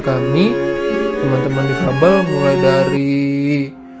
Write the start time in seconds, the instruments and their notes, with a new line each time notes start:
0.00 cello C#3, viola F4, violin G#4 C#5
0.77 cello C#4
1.13 cello B3, viola D#4
1.49 cello A#3, viola C#4, violin C#5 F#5
1.69 cello A3
1.89 cello G#3, violin G#5
2.23 cello F#3, viola F#4, violin A#5